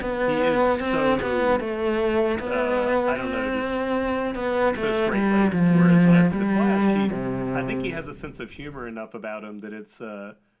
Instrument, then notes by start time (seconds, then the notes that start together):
cello
0.00 B3
0.79 C4
1.21 B3
1.60 A3
2.39 B3
3.16 C4
4.34 B3
4.76 A3
5.12 G3
5.52 F3
6.31 G3
7.11 C3